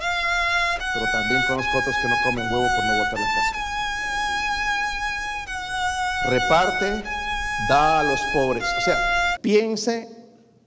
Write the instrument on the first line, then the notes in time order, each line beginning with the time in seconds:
violin
0.00 F5
0.79 F#5
1.58 G#5
2.37 F#5
3.15 A5
3.53 G#5
5.46 F#5
7.04 G#5
8.60 F5